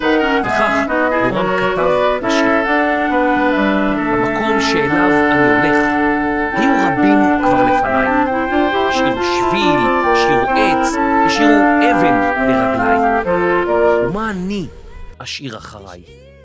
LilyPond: <<
  \new Staff \with { instrumentName = "flute" } { \time 4/4 \tempo 4 = 136 fis''4 e''4 dis''4 cis''4 | d''4 e''4 fis''2 | e''2. fis''4~ | fis''2~ fis''8. g''4 fis''16~ |
fis''8. g''4 e''8 a''8 g''4~ g''16~ | g''8. a''2 g''4~ g''16~ | g''8. a''4 f''2~ f''16 | e''4 f''4 c''4 d''4 | }
  \new Staff \with { instrumentName = "oboe" } { \time 4/4 b'8 ais'8 gis'4 fis'8 gis'8 ais'4 | b'4 a'2 b'4~ | b'4 a'2.~ | a'1~ |
a'8. b'4 g'4 c''4~ c''16~ | c''4.~ c''16 d''2 c''16~ | c''16 ais'8 a'2~ a'16 g'4~ | g'4 f'8 g'8 a'4 ais'4 | }
  \new Staff \with { instrumentName = "clarinet" } { \time 4/4 dis'8 cis'8 b8 cis'8 dis'8 e'8 fis'4~ | fis'4 e'4 d'2~ | d'2 cis'4 d'4~ | d'2~ d'8. e'4 d'16~ |
d'4.~ d'16 c'8 d'8 e'8 f'8 g'16~ | g'16 e'8 f'2. e'16~ | e'4.~ e'16 d'2~ d'16 | c'2 f'2 | }
  \new Staff \with { instrumentName = "bassoon" } { \time 4/4 dis4 gis4 b4 fis4 | b4 cis'4 d'4 b4 | g4 a2 d4~ | d2~ d8. cis'4 d'16~ |
d'8. b4 c'4. d'8 e'16~ | e'16 c'8 f'8 e'8 d'8 c'8 ais4 c'16~ | c'8. cis'4 d'4~ d'16 b4 | c'4 a4 f4 ais4 | }
>>